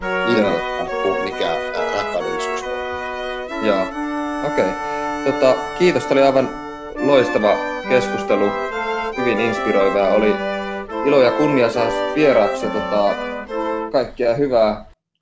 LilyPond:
<<
  \new Staff \with { instrumentName = "violin" } { \time 4/4 \tempo 4 = 138 cis''4 dis''4 cis''4 dis''4 | e''4 fis''8 e''8 dis''2 | e''4 fis''2.~ | fis''1 |
a''4 g''2 e''4 | f''4 g''8 f''8 e''4 d''4~ | d''4 c''2 d''4 | e''4 d''2 c''4 | }
  \new Staff \with { instrumentName = "trumpet" } { \time 4/4 ais'4 b'4 cis''4 b'4~ | b'4 cis''4 b'2 | a'1~ | a'1 |
d''2 b'4 c''4~ | c''4 d''4. c''8 b'4~ | b'4 a'2 g'4~ | g'4 a'4 b'4 a'4 | }
  \new Staff \with { instrumentName = "saxophone" } { \time 4/4 fis'1 | gis'4 fis'2. | e'4 d'2.~ | d'1 |
f'4 d'4 g'2 | a'4 g'2.~ | g'4 e'2 d'4 | c'2 b4 e'4 | }
  \new Staff \with { instrumentName = "bassoon" } { \time 4/4 fis4 b4 ais4 b4 | ais8 gis8 ais4 b2 | cis'4 d'2 d4~ | d1 |
d'4 b4 g4 c'8 b8 | a4 b4 c'4 g4~ | g4 a2 b4 | c'4 fis4 gis4 a4 | }
>>